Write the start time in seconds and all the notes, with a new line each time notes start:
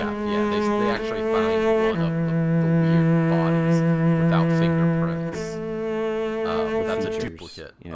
0.00 G#3
0.97 A3
1.94 E3
5.34 A3